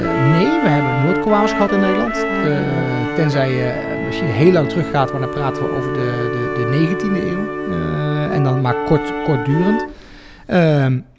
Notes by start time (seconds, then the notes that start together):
0.00 C#4 E4 A4 E5
0.43 D4 F5
0.85 D3
1.28 A3 C#4 E5
1.65 B3 D4 F#4 D5
2.07 A3 C#4 A4 E5
2.29 G3
2.48 F#3 D4 F#5
2.67 E3
2.90 D3
3.32 A3 E5
3.72 A2 C#4
4.93 D3 F#4 D5
8.25 F#4
8.66 D4 A4 F#5
9.49 D4 F#4 A5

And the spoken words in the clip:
nee, we hebben nooit koala's gehad in Nederland. tenzij je misschien heel lang teruggaat, maar dan praten we over de, de, de 19e eeuw. en dan maar kort, kortdurend. Ehm,